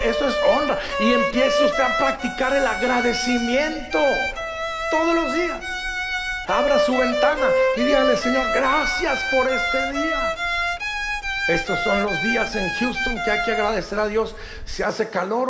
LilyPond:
\new Staff \with { instrumentName = "violin" } { \time 4/4 \tempo 4 = 139 d''2 cis''4 d''4 | e''4 fis''2.~ | fis''4 g''4 e''2~ | e''4 fis''2 d''4 |
e''8 d''8 c''4 d''4 e''4 | fis''4 g''4 f''4 e''4 | f''4 gis''4 g''4 f''4 | g''4 gis''4 g''8 f''4. | }